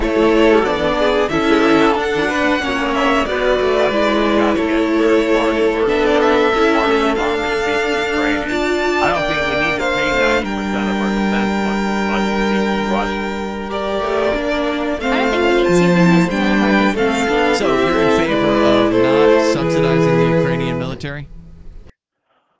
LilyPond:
<<
  \new Staff \with { instrumentName = "violin" } { \time 4/4 \tempo 4 = 92 cis''4 d''4 e''4 fis''4~ | fis''8 e''8 d''2 cis''4~ | cis''4 e''16 d''16 e''4. f''4~ | f''4 a''4 g''4 f''4 |
g''1~ | g''4 d''2 f''4 | a''4 g''4 f''4 e''4 | d''4 c''4 b'2 | }
  \new Staff \with { instrumentName = "violin" } { \time 4/4 a'4. gis'8 a'4. b'8 | cis''4 b'2 a'4~ | a'1~ | a'4 d''2 c''4 |
ais'1~ | ais'2. c''4~ | c''4. b'8 a'4 g'8 a'8 | b'4 a'4 gis'2 | }
  \new Staff \with { instrumentName = "viola" } { \time 4/4 e'4 d'4 e'4 d'4 | cis'4 fis'4 e'2~ | e'4 d'4 e'8 cis'8 d'4~ | d'4 f'4 d'2~ |
d'1~ | d'4 g'4 d'4 c'8 f'8~ | f'8 e'8 d'4 c'8 d'8 e'4~ | e'1 | }
  \new Staff \with { instrumentName = "cello" } { \time 4/4 a4 b4 cis'4 d'4 | ais4 b8 a8 gis4 a4~ | a4 b4 cis'8 a8 d'4~ | d'2 ais4. a8 |
g1~ | g4. a8 ais4 a4 | f4 g4 a8 b8 c'4 | gis4 a4 e2 | }
>>